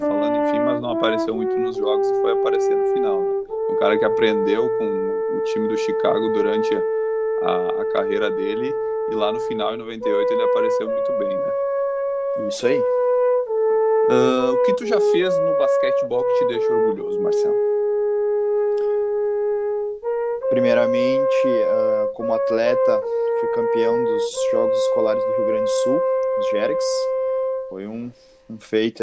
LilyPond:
\new Staff \with { instrumentName = "horn" } { \time 4/4 \tempo 4 = 69 d'4 e'8 fis'8 g'2 | a'1~ | a'2.~ a'8 b'8~ | b'8 cis''2 b'4 a'8~ |
a'8 b'8 gis'8 cis''4 b'8 a'8 gis'8~ | gis'2. ais'8 c''8~ | c''4. cis''8 c''8 ais'4. | c''1 | }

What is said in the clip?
falando, enfim, mas não apareceu muito nos jogos e foi aparecer no final, né? Um cara que aprendeu com o time do Chicago durante a, a carreira dele e lá no final, em 98, ele apareceu muito bem, né? Isso aí. Uh, o que tu já fez no basquetebol que te deixa orgulhoso, Marcelo? Primeiramente, uh, como atleta, fui campeão dos Jogos Escolares do Rio Grande do Sul, os Jerex. Foi um, um feito